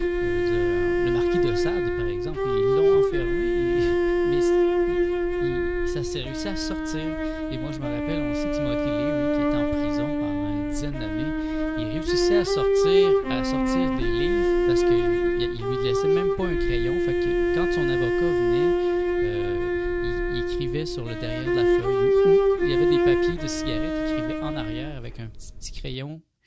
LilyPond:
\new Staff \with { instrumentName = "viola" } { \time 4/4 \tempo 4 = 77 f'2. g'4 | f'1 | dis'2 d'2~ | d'2 dis'4. f'8 |
g'4 c'4 f'2 | g'4 f'2.~ | f'2. dis'8 f'8 | g'4 f'4 dis'2 | }